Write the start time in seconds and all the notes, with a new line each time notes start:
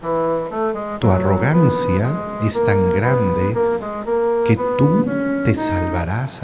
0.02 E3
0.50 A3
0.73 G#3
1.01 F#3
1.51 B3
2.02 G#3
2.53 A#3
3.01 B3
3.54 A#3
3.80 G#3
4.05 A#3
4.56 B3
5.04 C#4
5.55 D#4